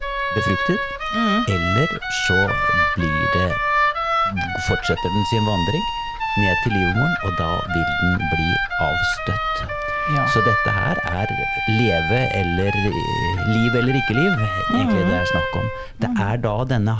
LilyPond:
\new Staff \with { instrumentName = "oboe" } { \time 4/4 \tempo 4 = 121 cis''2 dis''4 e''4 | fis''4 d''4 cis''4 d''4 | e''8. g''16 fis''8. f''16 ais''2~ | ais''8 a''4 g''8 f''8 dis''4 f''8~ |
f''8 g''4 f''4 dis''4 d''8~ | d''2~ d''8 g''4.~ | g''4. gis''8 ais''4 f''4 | g''8 f''8 dis''4 c''2 | }